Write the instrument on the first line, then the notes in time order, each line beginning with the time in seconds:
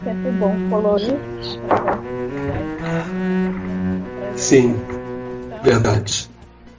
cello
0.01 F#3
1.05 A#2
2.03 B2
2.28 C#3
2.56 D#3
2.80 E3
3.04 F#3
3.55 F#2
4.04 B2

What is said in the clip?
sempre bom colorir através da conversa. Sim, verdade.